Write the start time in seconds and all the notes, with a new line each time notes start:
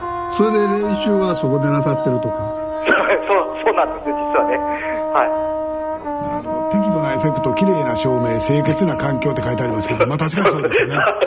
0.00 F4
0.80 D#4
4.01 D4
4.80 D#4
6.03 D4
6.43 D#4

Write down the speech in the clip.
それで練習はそこでなさってるとか？そう、そうなんです、実はね。はい。なるほど適度なエフェクト綺麗な照明清潔な環境って書いてありますけどまあ確かにそうですよね